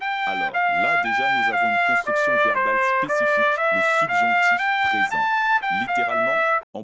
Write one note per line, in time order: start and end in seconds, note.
0.00 0.51 G5
0.53 1.04 F5
1.04 1.52 G5
1.52 2.03 F5
2.06 2.55 D5
2.55 3.06 C5
3.08 3.57 D5
3.57 4.07 E5
4.08 4.58 F5
4.58 5.09 G5
5.10 5.61 A5
5.61 5.87 G5
5.87 6.10 F5
6.10 6.61 E5